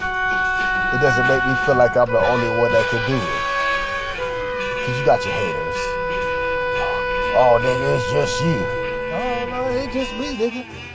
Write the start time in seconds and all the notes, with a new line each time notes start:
0.00 F#4
2.07 B4
3.10 C#5
4.17 B4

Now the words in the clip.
It doesn't make me feel like I'm the only one that can do it. Cause you got your haters. Oh, nigga, it's just you. Oh, no, it ain't just me, nigga.